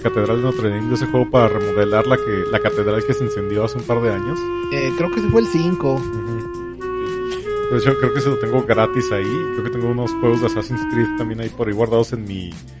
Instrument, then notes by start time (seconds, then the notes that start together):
clarinet
0.00 F#4
0.67 D#4
1.31 G#4
3.86 F4
6.77 F#4
7.41 G#4
8.68 F#4
10.02 E4
10.67 D#4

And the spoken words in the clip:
catedral de Notre Dame de ese juego para remodelar la que la catedral que se incendió hace un par de años. Eh, creo que ese fue el 5. Pues yo creo que se lo tengo gratis ahí. Creo que tengo unos juegos de Assassin's Creed también ahí por ahí guardados en mi,